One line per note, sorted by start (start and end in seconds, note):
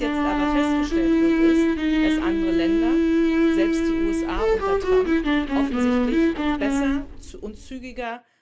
0.00 0.88 D4
0.91 1.76 E4
1.76 2.20 D#4
2.22 4.38 E4
4.38 4.59 A4
4.60 4.82 G4
4.83 5.05 F#4
5.05 5.24 E4
5.24 5.46 D4
5.48 5.70 C#4
5.72 6.12 B3
6.12 6.34 E4
6.37 6.59 D4
6.59 7.03 C#4